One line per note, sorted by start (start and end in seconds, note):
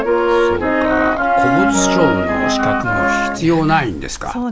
0.00 0.59 A#3
0.00 0.58 F4
0.00 0.59 A#4
0.00 0.56 C#5
0.58 1.15 C4
0.58 1.14 D#4
0.58 0.87 G#4
0.58 1.16 D#5
0.88 1.16 F#4
1.15 2.27 C#4
1.15 1.72 C#4
1.15 1.72 F4
1.15 1.72 F5
1.72 2.27 F#3
1.72 2.27 A#4
1.72 2.85 D#5
2.27 2.84 G#3
2.27 2.84 C4
2.27 2.55 G#4
2.57 2.83 F#4
2.83 3.42 C#3
2.83 3.42 G#3
2.83 3.39 F4
2.83 3.41 C#5